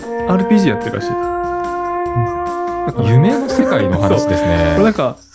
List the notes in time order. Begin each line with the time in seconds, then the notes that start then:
0.00 A#3
0.97 F4
2.94 A#3
3.45 C4
3.93 D4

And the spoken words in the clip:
RPG やってるらしい。夢の世界の話ですね。これなんか